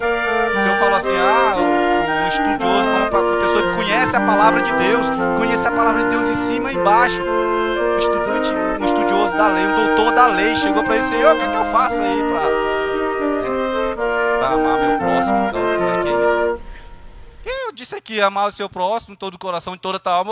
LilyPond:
<<
  \new Staff \with { instrumentName = "flute" } { \time 4/4 \tempo 4 = 116 f''4 g''4 dis''4 f''4 | g''4 f''8 dis''8 d''4 c''4 | ais'2 a'4 ais'4~ | ais'4 c''2 d''4 |
dis''4 f''4 g''2~ | g''2 f''4. dis''8~ | dis''2. d''4 | g''4 f''4 dis''4 d''4 | }
  \new Staff \with { instrumentName = "oboe" } { \time 4/4 d''2 c''4 ais'4~ | ais'4 c''4 ais'4. a'8 | g'2 f'2~ | f'4 a'4 c''4. ais'8~ |
ais'8 a'8 ais'2.~ | ais'4 c''2 ais'4~ | ais'2 c''4 f'4 | ais'4 a'8 ais'8 c''8 a'8 ais'4 | }
  \new Staff \with { instrumentName = "clarinet" } { \time 4/4 ais'2 g'4 f'4 | dis'8 d'8 c'4 f'4. dis'8 | d'4 c'2 d'4~ | d'4 f'2. |
dis'4 f'4 dis'2~ | dis'2. d'4 | g'2~ g'8 a'8 ais'4 | dis'8 d'8 c'4 f'2 | }
  \new Staff \with { instrumentName = "bassoon" } { \time 4/4 ais8 a8 g8 ais8 c'4 d'4 | dis'4 a4 ais4 f4 | g8 f8 e4 f4 ais,4~ | ais,4 f4 a4 ais4 |
c'4 d'4 dis'4 dis4 | dis'8 d'8 c'8 ais8 gis4 ais4 | dis4 dis'8 d'8 c'4 ais4 | dis4 f8 g8 a8 f8 ais4 | }
>>